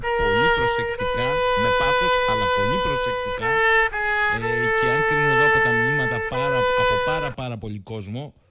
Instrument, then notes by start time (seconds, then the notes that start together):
oboe
0.02 A#4
0.98 B4
3.40 A4
3.91 G#4
4.40 A4
6.33 B4